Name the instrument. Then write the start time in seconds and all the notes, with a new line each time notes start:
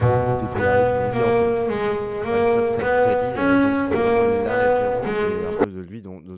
double bass
0.01 B2
0.58 B3
1.13 A#3
1.69 G#3
2.24 A#3
2.81 B3
3.35 C#4
3.94 A#3
4.48 B3
5.05 G#3